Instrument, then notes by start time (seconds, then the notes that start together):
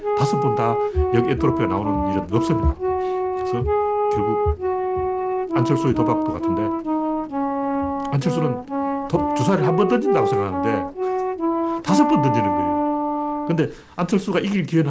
saxophone
0.00 G#4
0.90 F#4
1.35 E4
1.80 D4
2.27 E4
2.76 F#4
3.62 G#4
4.56 F#4
5.46 E4
5.91 D#4
6.36 E4
6.82 D#4
7.26 C#4
8.18 B3
8.64 C#4
9.11 D4
9.55 F#4
10.00 G4
10.45 C#4
10.93 F#4
11.35 E4
11.83 D4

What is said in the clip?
다섯 번다역 엔트로피가 나오는 일은 없습니다. 그래서 결국 안철수의 도박도 같은데 안철수는 도, 주사를 한번 던진다고 생각하는데 다섯 번 던지는 거예요. 근데 안철수가 이길 기회는